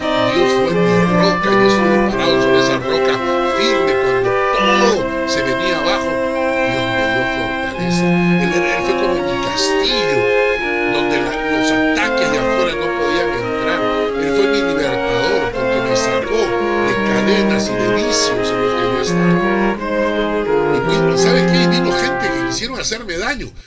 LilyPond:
<<
  \new Staff \with { instrumentName = "oboe" } { \time 4/4 \tempo 4 = 85 dis''4 d''2 c''4 | e''2 d''4 c''4~ | c''4 g''2 gis''4~ | gis''4 ais''4 gis''2 |
g''4 f''8 dis''8 cis''4 dis''4 | f''4 fis''4 f''8 dis''8 cis''4~ | cis''4 c''8 cis''8 dis''4 cis''4 | c''4 ais'4 gis'4 g'4 | }
  \new Staff \with { instrumentName = "violin" } { \time 4/4 d''8 c''4. b'4 g'4 | c''2 b'4 c''4~ | c''1 | cis''2 c''4 ais'4~ |
ais'4 c''4 ais'4. gis'8~ | gis'4 ais'4 c''4 ais'4~ | ais'4 gis'2~ gis'8 ais'8 | c''8 gis'4 g'4 f'4 e'8 | }
  \new Staff \with { instrumentName = "horn" } { \time 4/4 dis'8 g'8 gis'8 d'8 g'8 f'8 e'4 | g'8 f'8 g'4. f'8 e'4~ | e'2. f'4~ | f'4. g'8 gis'4 f'4 |
dis'4 c'4 f'4 dis'4 | cis'2 c'4 f'4 | dis'2~ dis'8 f'16 fis'16 f'4 | dis'4 f'8 c'2~ c'8 | }
  \new Staff \with { instrumentName = "cello" } { \time 4/4 c'4 f4 g4 c4 | c'4 e'8 f'8 g'8 g8 c'4~ | c'2. f4 | ais8 c'8 cis'8 dis'8 f'4 d'4 |
dis'4 a4 ais4 c'4 | cis'4 ais4 a4 ais8 gis8 | g4 gis8 ais8 c'4 f8 g8 | gis4 d8 e8 f4 c4 | }
>>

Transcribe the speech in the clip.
Dios fue mi roca, yo estuve parado sobre esa roca firme cuando todo se venía abajo. Dios me dio fortaleza. Él, él fue como mi castillo donde los ataques de afuera no podían entrar. Él fue mi libertador porque me sacó de cadenas y de vicios en los que yo estaba. Y, muy, sabes qué, y vino gente que quisieron hacerme daño.